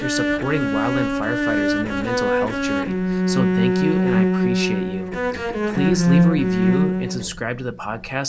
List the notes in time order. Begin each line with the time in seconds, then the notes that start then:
0.00 D4
0.42 C#4
1.23 D4
1.89 C#4
2.05 B3
2.50 C#4
2.86 F#3
5.14 B3
5.35 A#3
5.53 G#3
5.75 F#3
5.96 F3
6.37 F#3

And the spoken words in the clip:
you're supporting wildland firefighters in their mental health journey. So thank you, and I appreciate you. Please leave a review and subscribe to the podcast